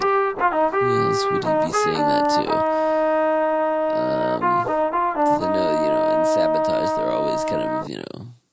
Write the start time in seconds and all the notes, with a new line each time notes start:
0.00 G4
0.40 F4
0.52 D#4
0.72 G4
1.44 D#4
1.72 G#4
1.96 D4
2.48 D#4
4.41 F4
4.67 D#4
4.92 F4
5.15 D4
5.40 D#4